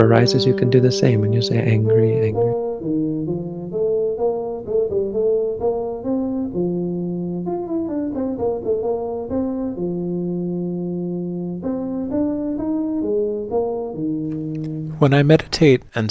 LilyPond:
\new Staff \with { instrumentName = "tuba" } { \time 4/4 \tempo 4 = 129 g1 | a4 ais4 dis4 f4 | a4 ais4 a8 g8 a4 | ais4 c'4 f2 |
f'8 e'8 d'8 c'8 ais8 a8 ais4 | c'4 f2.~ | f4 c'4 d'4 dis'4 | gis4 ais4 dis2 | }